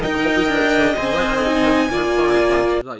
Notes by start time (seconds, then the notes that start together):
0.00 D#4 A#4 D#5 G5
0.49 D4
0.96 C4 C5 G#5
1.42 D#4
1.89 A#3 F4 D5